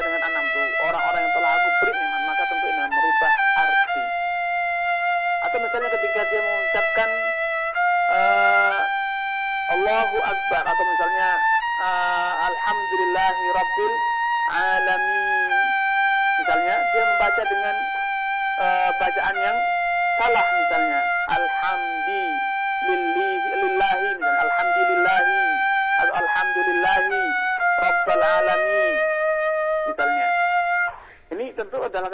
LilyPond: \new Staff \with { instrumentName = "trumpet" } { \time 4/4 \tempo 4 = 62 e''4 f''4 g''4 a''8 g''8 | f''2 e''2 | f''4 g''2 a''4 | ais''2. gis''4 |
g''4 f''4 g''2 | f''2 g''2~ | g''4 f''4 g''4 gis''4 | fis''8 f''8 dis''2 f''4 | }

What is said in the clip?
dengan an'am tu, orang-orang yang telah aku beri nikmat, maka tentu ini merubah arti. Atau misalnya ketika dia mengucapkan uh, Allahu Akbar, atau misalnya uh, Alhamdulillahi Rabbil Alamin, Misalnya dia membaca dengan uh, bacaan yang salah misalnya. Alhamdi lillahi misalnya. Alhamdulillahi atau alhamdulillahi rabbal alamin. Misalnya. Ini tentu adalah